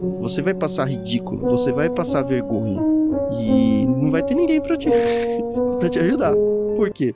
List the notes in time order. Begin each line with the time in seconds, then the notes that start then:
0.00 F#3
1.42 B3
2.07 C#4
2.76 D#4
3.11 C#4
3.48 C4
4.14 C#4
4.85 A#3
5.54 B3
6.24 G#3